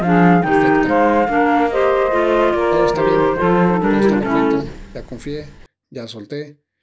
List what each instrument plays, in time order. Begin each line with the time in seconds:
0.00 cello F3, clarinet D4, saxophone G#4, flute F5
0.41 cello D#3, clarinet D#4, saxophone G4, flute G5
0.87 cello G#3, saxophone C5, flute F5
1.27 cello A#3, clarinet D4, saxophone A#4
1.70 clarinet G4, saxophone C5, flute D#5
2.10 cello A3, clarinet F4
2.52 cello A#3, saxophone A#4, flute D5
2.93 cello D#3, clarinet G4, flute C5
3.37 cello F3, clarinet F4, saxophone A4
3.69 clarinet D#4
3.80 cello G3, clarinet D4, flute A#4
4.00 clarinet E4, saxophone G4
4.10 clarinet D4, saxophone F4
4.20 cello A3, clarinet C#4, saxophone E4, flute A4